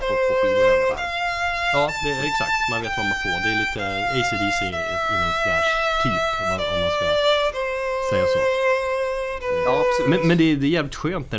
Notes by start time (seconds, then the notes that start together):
0.00 C5
0.96 F5
1.87 A5
2.83 G5
3.78 F5
4.71 E5
6.58 D5
7.52 C5
9.40 B4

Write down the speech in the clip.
på, på skivorna ungefär. Ja, det är exakt. Man vet vad man får. Det är lite ACDC inom thrash typ, om man, om man ska säga så. Ja absolut. Men, men det, är, det är jävligt skönt när